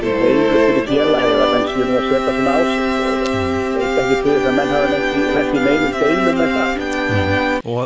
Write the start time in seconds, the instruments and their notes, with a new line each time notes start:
0.00 cello A3, viola E4, violin A4 C5
0.85 cello B3, viola D4, violin G4 D5
1.66 cello C4, viola C4, violin E5
3.80 violin F5
4.24 cello B3, viola D4, violin G5
5.54 violin F5
5.91 cello C4, viola C4, violin E5
6.36 violin F5
6.75 cello B3, viola D4, violin G5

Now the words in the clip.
sem heiður fyrir félagi eða menn séu nú að setja svona á sig sko, og veit ekki til þess að menn hafa lent í, neinum deilum með það. Mm. Og,